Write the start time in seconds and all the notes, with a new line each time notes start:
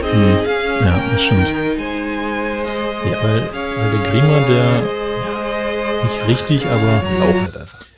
0.00 C4 D#4 G#4 D#5
0.44 C#4 F5
0.88 A#3 A#4 G5
1.33 D#3 D#4
1.76 G#3 C5 G#5
2.63 G#4 D#5
3.51 C#4 C#5 F5
4.39 C#3
4.80 G#3 C5 D#5
6.60 C#3 C#5 F5
7.00 F#3 F#4 A#5
7.22 F4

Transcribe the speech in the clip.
Mhm. Ja, das stimmt. Ja. Weil, weil der Grima, der, ja, nicht richtig, aber Lauch halt einfach.